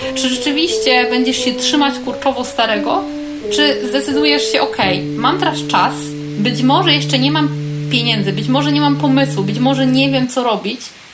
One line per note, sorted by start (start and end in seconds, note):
0.00 0.34 C4
0.34 0.68 B3
0.68 1.36 A3
1.36 2.05 B3
2.05 2.72 C#4
2.72 3.40 D4
3.41 4.09 G#3
4.10 4.78 A3
4.81 10.24 D3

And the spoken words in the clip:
Czy rzeczywiście będziesz się trzymać kurczowo starego, czy zdecydujesz się, ok, mam teraz czas, być może jeszcze nie mam pieniędzy, być może nie mam pomysłu, być może nie wiem, co robić,